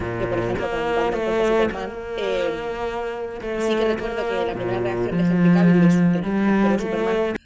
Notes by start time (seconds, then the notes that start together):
0.00 A#2
0.58 A#3
1.12 A3
1.71 A#3
3.41 A3
3.98 A#3
4.54 A#2
5.10 F3
6.23 G3
6.78 A3